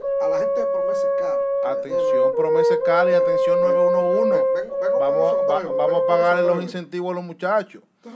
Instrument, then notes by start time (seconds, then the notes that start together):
horn
0.00 C#5
1.89 C5
2.33 A#4
2.80 C5
4.68 C#5
5.65 C5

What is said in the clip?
a la gente de Promesa Car. Atención Promesa Car y atención 911. vamos, vamos a pagarle los incentivos a los muchachos.